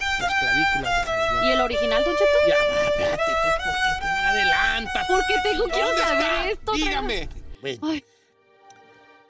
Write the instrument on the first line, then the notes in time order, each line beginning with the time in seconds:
violin
0.00 G5
0.20 F5
0.28 G5
0.84 F5
1.06 E5
1.72 D5
3.18 E5
3.59 F#5
4.00 G5
4.85 F#5
5.69 E5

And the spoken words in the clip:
las clavículas de Salomón. ¿Y el original, Don Cheto? Ya, va, espérate, tú, ¿por qué te me adelantas? ¿Por qué tengo quiero ¿Dónde saber está? esto? Dígame. Bueno.